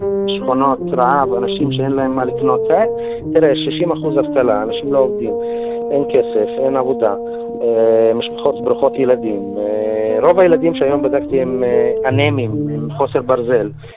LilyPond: \new Staff \with { instrumentName = "tuba" } { \time 4/4 \tempo 4 = 149 g4 c'4 f4 g4 | c4 c'8 ais8 a4 ais4 | dis2 dis'8 d'8 c'8 ais8 | gis4 ais2.~ |
ais1~ | ais1~ | ais4 b4 c'4 d'4 | f8 g8 a4 a,4 d4 | }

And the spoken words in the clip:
שכונות רעב, אנשים שאין להם מה לקנות. תראה, 60 אחוז אבטלה, אנשים לא עובדים, אין כסף, אין עבודה, אה, משפחות ברוכות ילדים. אה, רוב הילדים שהיום בדקתי הם אה, אנמים, עם חוסר ברזל.